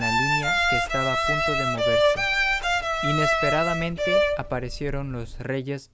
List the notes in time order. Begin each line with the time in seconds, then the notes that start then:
0.00 A5
0.42 F5
0.90 E5
1.77 D5
2.16 G5
2.63 F5
2.82 E5
3.97 D5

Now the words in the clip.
la línea que estaba a punto de moverse. Inesperadamente aparecieron los reyes